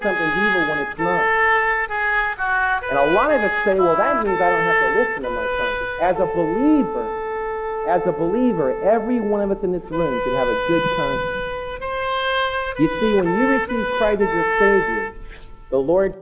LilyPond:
\new Staff \with { instrumentName = "oboe" } { \time 4/4 \tempo 4 = 127 gis'2 a'2 | gis'4 fis'4 b'4 gis'4 | e'4 a'2 b'4~ | b'4 a'2.~ |
a'1~ | a'4 b'2.~ | b'4 c''2 b'4 | a'4 b'4 a'2 | }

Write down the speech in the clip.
something's evil when it's not. And a lot of us say, well, that means I don't have to listen to my conscience. As a believer, as a believer, every one of us in this room should have a good conscience. You see, when you receive Christ as your Savior, the Lord